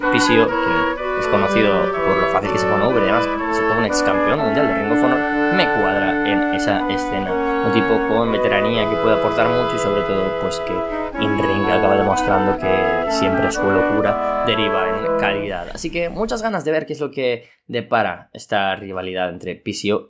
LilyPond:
<<
  \new Staff \with { instrumentName = "flute" } { \time 4/4 \tempo 4 = 124 b'4 cis''4 d''2 | e''4 d''2 cis''4 | d''4 e''4 fis''2~ | fis''1~ |
fis''4 dis''4 e''2~ | e''2. gis''4 | fis''2 e''2 | d''2 cis''4 b'4 | }
  \new Staff \with { instrumentName = "oboe" } { \time 4/4 fis'8 gis'8 ais'4 b'2 | cis''4 a'4 b'4 a'4 | fis'8 gis'8 a'2.~ | a'2 b'4 cis''4~ |
cis''4 b'2.~ | b'2. cis''4~ | cis''4 b'8 a'8 gis'4 a'8 g'8 | fis'4 e'2. | }
  \new Staff \with { instrumentName = "clarinet" } { \time 4/4 d'4 e'4 fis'4 g'4~ | g'4 fis'4 e'2 | d'4 cis'4 d'2~ | d'2. cis'4~ |
cis'4 fis'4 gis'2~ | gis'2. e'4~ | e'4 dis'4 b4 cis'4 | d'4 b4 a4 gis4 | }
  \new Staff \with { instrumentName = "bassoon" } { \time 4/4 b2~ b8 a8 g8 fis8 | e4 fis4 gis4 a4 | b4 a4 d'4 d4~ | d4 d'4 b4 ais4~ |
ais4 b4 e2~ | e2 e'8 dis'8 cis'8 b8 | a4 b4 e4 a4 | b4 gis4 a4 e4 | }
>>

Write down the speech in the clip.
PCO, quien es conocido por lo fácil que se pone Uber y además ha sido todo un ex campeón mundial de Ring of Honor, me cuadra en esa escena. Un tipo con veteranía que puede aportar mucho y sobre todo pues que in ring acaba demostrando que siempre su locura deriva en calidad. Así que muchas ganas de ver qué es lo que depara esta rivalidad entre PCO